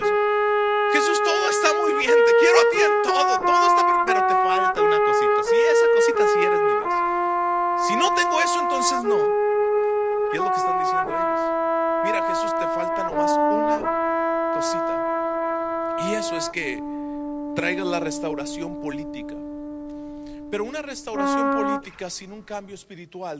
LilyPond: \new Staff \with { instrumentName = "trombone" } { \time 4/4 \tempo 4 = 88 gis'2. ais'4 | gis'8 fis'8 f'4 fis'4 gis'4 | ais'4 gis'4 f'2~ | f'4~ f'16 gis'2 fis'8.~ |
fis'16 e'2. d'8.~ | d'16 e'2.~ e'8.~ | e'16 d'2.~ d'8.~ | d'2. cis'4 | }